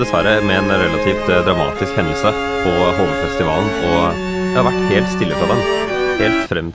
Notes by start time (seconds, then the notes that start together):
0.00 G#3 D#4 C5 G#5
1.15 G#4 D#5
1.74 C#4 C#5 F5
3.49 A3 C#4 F#5
3.84 G#3
4.09 F#3 F#4 A5
4.71 D5
5.30 G3 G4 A#5
5.59 A3
5.86 B3 F#4 G5
6.15 C#4 E4 E5